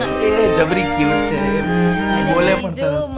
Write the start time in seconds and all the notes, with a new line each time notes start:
0.00 C4 D#4 G4 D#5
0.34 A4
0.67 A#3 D4 A#4 F5
1.01 G#3
1.30 G3 D#4 G5
1.65 F3 G#4
1.98 G3 A#4
2.29 D#3 C5